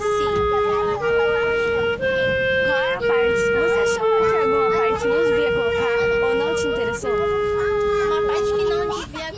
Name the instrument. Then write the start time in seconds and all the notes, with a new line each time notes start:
clarinet
0.00 G#4
1.00 A#4
1.98 C5
2.99 A#4
3.99 A4
5.00 A#4
7.01 G#4